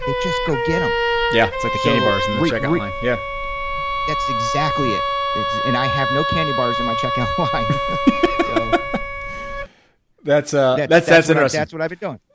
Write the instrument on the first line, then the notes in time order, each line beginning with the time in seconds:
oboe
0.00 B4
0.51 A#4
1.51 C5
2.53 C#5